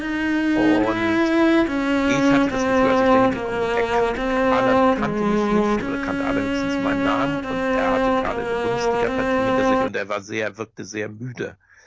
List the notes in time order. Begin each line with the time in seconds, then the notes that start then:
0.00 D#4
0.84 E4
1.67 C#4
2.50 C4
3.33 A#3
4.17 C4
4.97 G#3
5.80 C#4
7.43 C4
8.26 A#3
9.06 C4